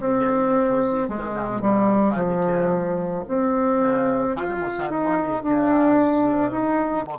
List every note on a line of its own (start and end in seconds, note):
0.00 1.08 C4
1.08 1.61 G#3
1.61 2.15 G3
2.15 3.24 F3
3.28 4.36 C4
4.36 4.89 F4
4.89 5.42 D#4
5.42 6.51 D4
6.51 7.05 D#4